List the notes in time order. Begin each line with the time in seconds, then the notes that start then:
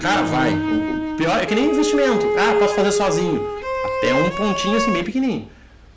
0.00 D#4
1.45 G#4
3.62 C5
4.30 C#5